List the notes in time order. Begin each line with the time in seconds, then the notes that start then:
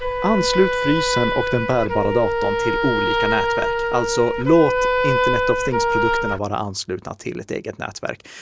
0.00 B4
1.89 A#4
4.45 B4
5.71 A#4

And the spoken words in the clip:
Anslut frysen och den bärbara datorn till olika nätverk. Alltså låt Internet of Things-produkterna vara anslutna till ett eget nätverk.